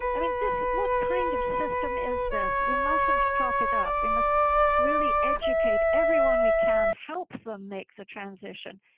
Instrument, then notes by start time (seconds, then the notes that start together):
flute
0.00 B4
2.30 C#5
3.84 D5
5.41 E5